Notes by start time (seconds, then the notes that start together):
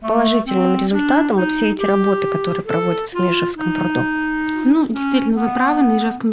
0.02 A3
0.45 C4
0.90 D4
1.34 D#4
1.76 G4
2.64 A4
3.12 F4
3.55 D#4
4.91 C#4
5.32 B3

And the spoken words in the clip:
положительным результатам вот все эти работы, которые проводятся на Ижевском пруду? Ну, действительно, вы правы. На Ижевском